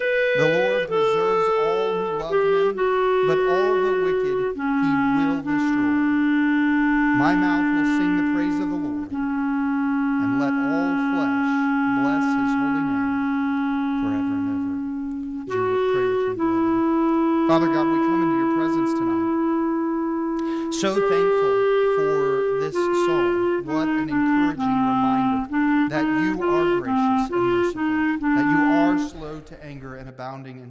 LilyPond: \new Staff \with { instrumentName = "clarinet" } { \time 4/4 \tempo 4 = 66 b'4 a'4. g'8 fis'4~ | fis'4 cis'4 d'2~ | d'2 cis'2~ | cis'1~ |
cis'4 fis'4 e'2~ | e'2. g'4~ | g'4 f'4 dis'8 d'8 c'4 | d'8 dis'8 f'8 c'8 f'8 dis'8 d'4 | }